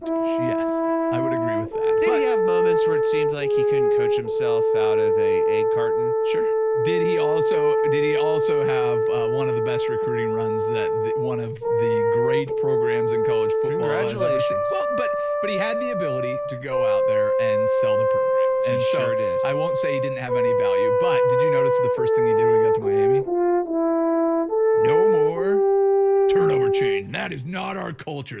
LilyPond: \new Staff \with { instrumentName = "horn" } { \time 4/4 \tempo 4 = 71 e'2 a'2 | gis'4 a'2.~ | a'1~ | a'4.~ a'16 ais'4 a'4~ a'16~ |
a'8. d''2. c''16~ | c''1 | b'2 a'4 g'8 f'8 | e'4 a'4 g'2 | }